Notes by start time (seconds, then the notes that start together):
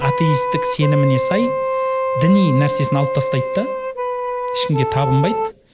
0.00 B4
0.80 C5
3.94 B4
4.71 A4